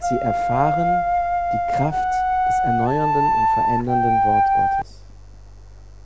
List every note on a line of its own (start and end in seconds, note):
0.00 1.89 F5
1.89 2.85 F#5
2.85 3.82 A5
3.86 4.82 G5